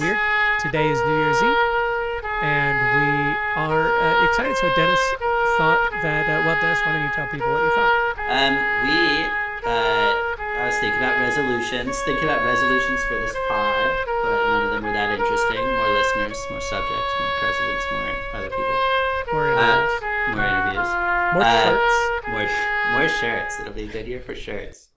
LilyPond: \new Staff \with { instrumentName = "oboe" } { \time 4/4 \tempo 4 = 81 gis'4 ais'2 gis'4~ | gis'4 ais'4 c''4 ais'4 | gis'2 ais'4 gis'4~ | gis'4 ais'4 gis'2 |
cis''2 c''4 ais'4 | gis'8 ais'8 c''4 cis''2~ | cis''4 c''4 ais'4 gis'8 fis'8 | f'4 ais'4 gis'2 | }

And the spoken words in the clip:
weird. Today is New Year's Eve. And we are uh, excited. So, Dennis thought that, uh, well, Dennis, why don't you tell people what you thought? Um, we uh, I was thinking about resolutions, thinking about resolutions for this pod, but none of them were that interesting. More listeners, more subjects, more presidents, more other people, More uh, interviews, more interviews, more uh, shirts. more more shirts. It'll be a good year for shirts.